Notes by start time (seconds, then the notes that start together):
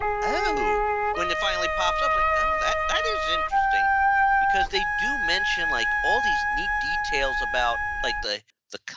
0.00 G#4
1.14 D#5
3.50 G5
4.72 G#5